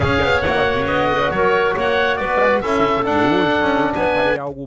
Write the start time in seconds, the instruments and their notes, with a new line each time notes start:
0.00 double bass C#4, trombone G#4, clarinet C#5, oboe F5
0.21 double bass B3
0.41 double bass A#3, trombone F#4, oboe F#5
0.86 double bass B3, oboe D#5
1.11 clarinet B4
1.30 double bass F#3, clarinet A#4, oboe C#5
1.75 double bass A#3, clarinet C#5, oboe F#5
2.16 double bass B3, clarinet B4, oboe D5
2.61 double bass C#4, trombone E4, clarinet A4, oboe E5
3.04 trombone D4, double bass D4, oboe F#5
3.60 double bass C#4
3.95 double bass B3, clarinet B4, oboe G#5